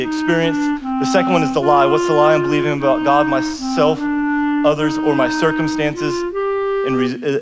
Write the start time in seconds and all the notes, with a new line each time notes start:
0.00 D#4
0.39 D4
0.80 C4
1.59 F4
2.76 D#4
3.56 C4
3.96 D4
4.75 D#4
5.93 F4
6.32 G4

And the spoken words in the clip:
experience. The second one is the lie. What's the lie I'm believing about God, myself, others, or my circumstances re-